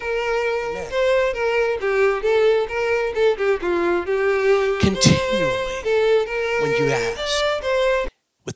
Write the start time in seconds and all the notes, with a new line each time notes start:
0.00 A#4
0.90 C5
1.33 A#4
1.80 G4
2.22 A4
2.68 A#4
3.14 A4
3.37 G4
3.61 F4
4.05 G4
4.93 C5
5.83 A4
6.25 A#4
7.16 D5
7.62 C5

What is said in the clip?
Amen. Continually, when you ask with